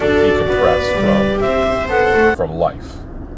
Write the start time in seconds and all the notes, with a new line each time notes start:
0.00 D4 F#4 A4 D5
0.48 B3 B4
0.93 G3 G4
1.40 C4 C5 E5
1.88 B3 A4 F#5
2.13 A3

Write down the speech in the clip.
decompress from from life.